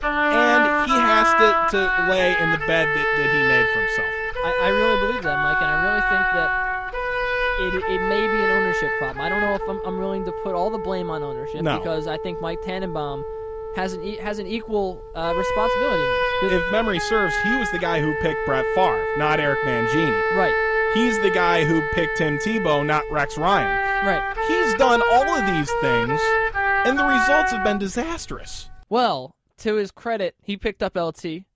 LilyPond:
\new Staff \with { instrumentName = "oboe" } { \time 4/4 \tempo 4 = 69 d'4 e'4 fis'8 gis'8 a'4~ | a'4 b'4 fis'2 | b'4 a'4. gis'8 a'4~ | a'1~ |
a'4. b'2 gis'8~ | gis'8 a'2.~ a'8~ | a'2. g'4 | a'8 ais'8 g'8 ais'8 a'8 g'8 fis'4 | }